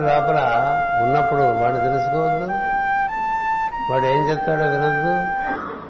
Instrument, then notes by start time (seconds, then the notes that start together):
flute
0.00 F5
2.47 G5
3.08 A5
3.71 A#5
4.34 G5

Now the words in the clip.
లోపల ఉన్నప్పుడు వాడిని తెలుసుకోవద్దు. వాడు ఏం చెప్తాడో వినొద్దు.